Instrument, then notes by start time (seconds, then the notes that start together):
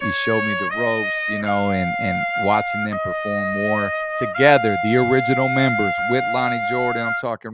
trumpet
0.00 C#5
0.70 D#5
1.45 F5
2.91 D#5
4.34 F5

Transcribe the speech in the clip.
he showed me the ropes, you know, and and watching them perform more together, the original members with Lonnie Jordan. I'm talking